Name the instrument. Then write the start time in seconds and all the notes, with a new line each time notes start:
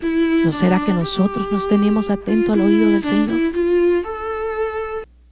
viola
0.02 E4
0.51 D4
1.01 G4
2.28 F4
2.53 E4
3.03 D4
3.28 E4
3.53 F4
4.04 A4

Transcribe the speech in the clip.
¿No será que nosotros nos tenemos atento al oído del Señor?